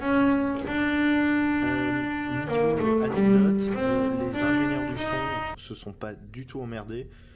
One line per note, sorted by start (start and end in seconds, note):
0.00 0.62 C#4
0.67 2.47 D4
2.47 2.78 A#3
2.79 3.10 A3
3.14 3.74 G3
3.74 4.33 C4
4.33 4.95 D4
4.96 5.54 D#4